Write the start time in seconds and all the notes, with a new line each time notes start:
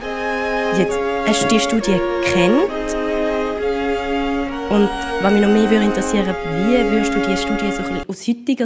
0.00 C4 G#4 D#5 G#5
0.88 C#5 F5
0.94 C#4
1.78 A#3 F4 A#4 C#5
2.67 C4 D#4 G#4 D#5
3.58 C#4 F5
4.47 A#3 A#4 F#5
5.38 C4 D#4 G#4
6.25 C#4 F5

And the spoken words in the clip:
Jetzt hast du die Studie kennt und was mich noch mehr würde interessieren, wie würdest du die Studie so aus heutiger